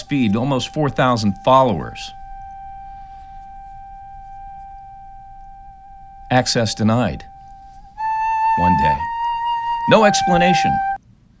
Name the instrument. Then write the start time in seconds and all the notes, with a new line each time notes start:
flute
0.00 G5
7.96 A5
8.97 A#5
9.99 G5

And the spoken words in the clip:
feed, almost 4,000 followers. Access denied one day. No explanation.